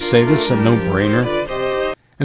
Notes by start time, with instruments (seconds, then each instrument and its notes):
0.00 cello A#3, viola D4, violin F4 A#4
0.23 cello A3
0.47 cello G3, violin G4
0.74 cello F3
0.96 cello D#3, viola D#4, violin C5
1.22 cello D3, viola F4, violin B4 D5
1.46 cello C3, viola G4, violin C5 D#5
1.73 cello D#4